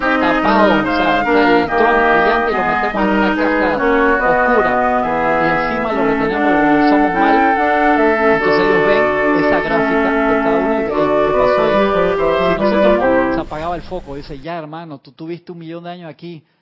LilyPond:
<<
  \new Staff \with { instrumentName = "flute" } { \time 4/4 \tempo 4 = 143 dis''2 f''2 | dis''1 | b'4 cis''4 dis''2 | e''2. fis''4~ |
fis''4 g''4 fis''4 e''4 | d''2. e''4~ | e''2 d''2~ | d''4 e''4 d''4 c''4 | }
  \new Staff \with { instrumentName = "oboe" } { \time 4/4 g'8 gis'8 ais'4 c''4 ais'4 | g'2 gis'4 ais'4 | gis'4 fis'2. | gis'2 a'2~ |
a'1~ | a'1~ | a'2. b'4~ | b'4 c''4 b'4 g'4 | }
  \new Staff \with { instrumentName = "clarinet" } { \time 4/4 dis'2. d'4 | ais2 b4 dis'4~ | dis'4 cis'4 b2~ | b2 cis'4 d'4~ |
d'4 e'4 d'4. cis'8 | fis'2. cis'4~ | cis'2 fis'2 | g'2 f'16 e'16 f'8 e'4 | }
  \new Staff \with { instrumentName = "bassoon" } { \time 4/4 c'4 g4 gis4 ais4 | dis2 gis4 g4 | gis4 ais4 b4 b,4 | e2 a4 d'4~ |
d'4 cis'4 d'4 a4 | d2 d'4 a4~ | a2 d4 b8 a8 | g8 f8 e8 f8 g4 c4 | }
>>